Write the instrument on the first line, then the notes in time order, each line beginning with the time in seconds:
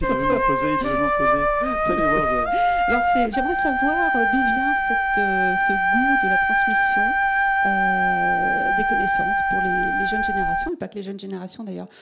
flute
0.01 C5
0.83 D5
1.64 D#5
2.45 F5
3.31 G5